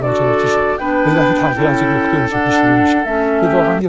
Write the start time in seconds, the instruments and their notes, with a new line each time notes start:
0.00 bassoon D3, clarinet F#4, oboe A4, flute D5
0.77 bassoon B3, clarinet D4, oboe B4, flute G5
1.54 bassoon C#4, clarinet E4, oboe A4
2.29 clarinet D4, bassoon D4, flute F#5
3.04 bassoon A3, clarinet C#4, flute E5
3.43 oboe G4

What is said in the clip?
ماجرا چی شد. و یه دفعه تغییر از یک نقطه اون شکلی شروع میشه. یعنی واقعا یه